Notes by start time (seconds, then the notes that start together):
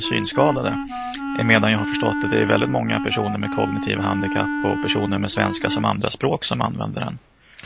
0.00 E4
0.31 D4
0.59 C#4
0.87 B3
1.14 C#4
1.73 D4
2.83 C#4
3.08 B3
3.38 C#4
3.92 D4
5.31 E4
5.59 D4